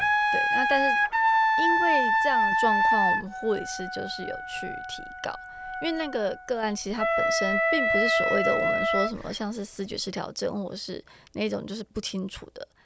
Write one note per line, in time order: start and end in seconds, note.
0.00 1.07 G#5
1.12 3.24 A5
3.24 6.97 F#5
6.97 9.12 E5